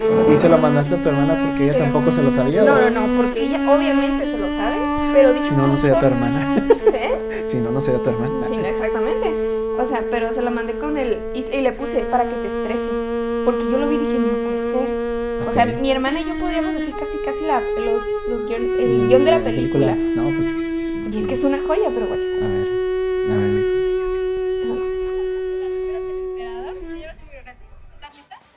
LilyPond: \new Staff \with { instrumentName = "viola" } { \time 4/4 \tempo 4 = 71 a8 b8 cis'4 b4 a8 b8 | cis'4 d'2 cis'4 | a1~ | a2 ais2~ |
ais2. dis'4 | gis'2 fis'4 e'4~ | e'4 fis'2.~ | fis'2.~ fis'8. e'16 | }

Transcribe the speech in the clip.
¿Y se lo mandaste a tu hermana porque ella Se lo- tampoco se lo sabía? No, o- no, no, porque ella obviamente se lo sabe, pero dice Si no, no sería tu hermana. si no, no sería tu hermana. Sí, no, exactamente. O sea, pero se lo mandé con el... Y, y le puse para que te estreses. Porque yo lo vi y dije, no puede ser. O sea, mi hermana y yo podríamos decir casi, casi la, los, los guion- el Mm, guion de la película. No, pues sí, Y sí. es que es una joya, pero guacha, guacha, A ver, a ver. eso no. Las locuras del emperador. Te llevas un gratis. ¿Estás lista?